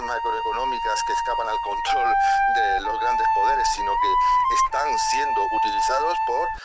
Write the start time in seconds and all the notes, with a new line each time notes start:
0.00 A#5
1.86 G5
2.82 A5
3.76 A#5
3.98 B5
4.44 C6
4.70 A5